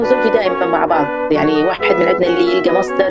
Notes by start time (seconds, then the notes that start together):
0.00 B3 D4 F#4 B4
0.42 A#3 C#4 C#5
0.88 B3 D4 B4
1.12 B4
1.30 F#3 F#4 A4 C#5
1.54 D#5
1.78 G#3 B3 G#4 E5
2.21 A#3 C#4 F#4 F#5
2.46 E5
2.64 B3 D#5
2.87 C#4 C#5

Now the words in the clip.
وزوجي دائما مع بعض. يعني واحد من عندنا اللي يلقى مصدر